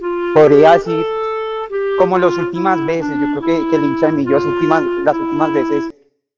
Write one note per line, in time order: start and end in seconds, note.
0.00 0.41 F4
0.41 0.84 G4
0.84 1.69 A4
1.69 2.11 G4
2.11 2.52 F4
2.52 2.94 E4
2.98 3.39 D4
3.39 4.23 E4
4.23 5.07 F4
5.09 5.90 E4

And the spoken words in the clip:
podría decir, como las últimas veces, yo creo que, que el hincha de Millo las últimas, las últimas veces